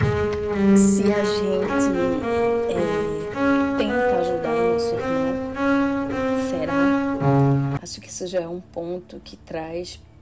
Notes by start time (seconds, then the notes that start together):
0.01 G#3
0.54 G3
1.08 G#3
1.68 C#4
1.94 C4
2.21 A#3
2.78 G#3
3.33 C#4
3.87 B3
4.43 A#3
4.99 C4
5.54 C#4
6.11 C4
6.67 C#4
7.21 C#3